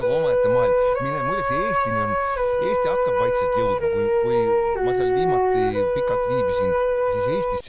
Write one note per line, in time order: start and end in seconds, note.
0.00 0.94 B4
0.94 2.36 C#5
2.36 3.79 B4
3.80 4.75 A#4
4.75 5.71 F#4
5.73 7.61 B4